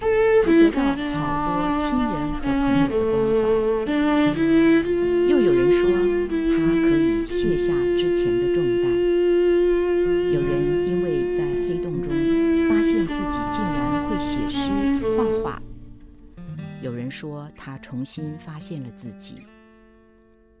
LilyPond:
\new Staff \with { instrumentName = "viola" } { \time 4/4 \tempo 4 = 124 a'4 e'8 cis'8 d'2~ | d'4 cis'4 a2 | d'4 e'4 f'2~ | f'4 e'2 f'4~ |
f'1~ | f'1~ | f'4 e'2 d'4~ | d'2 cis'4 a4 | }